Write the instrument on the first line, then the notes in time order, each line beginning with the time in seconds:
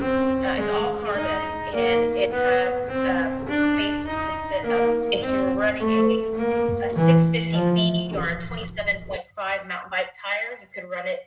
double bass
0.00 C4
0.58 G#3
1.15 D#4
1.73 A#3
2.31 B3
2.89 C4
3.48 D4
4.05 D#4
4.63 A#3
5.22 C4
5.80 A3
6.38 A#3
6.96 E3
7.53 F3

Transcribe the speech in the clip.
uh, it's all carbon and it has um, space to fit up. If you were running a a 650B or a 27.5 mountain bike tire, you could run it.